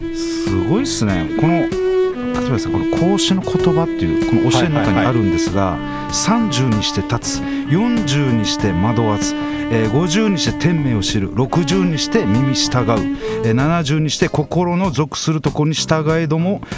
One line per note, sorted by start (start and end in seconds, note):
0.00 1.06 E4
1.06 1.27 D#4
1.29 1.70 E4
1.70 2.13 F#4
2.13 2.53 B3
2.53 3.38 E4
3.42 3.84 F#4
3.84 4.69 E4
4.69 5.10 D4
5.10 5.51 E4
5.51 7.21 D4
7.23 7.66 C#4
7.66 11.48 D4
11.48 11.91 C#4
11.92 12.75 D4
12.75 13.17 C#4
13.20 13.62 A3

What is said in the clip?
すごいっすね。この 例えばですねこの孔子の言葉っていうこの教えの中にあるんですが、30にして立つ40にして惑わず、えー50にして天命を知る60にして耳従う、えー70にして心の属するところに従えども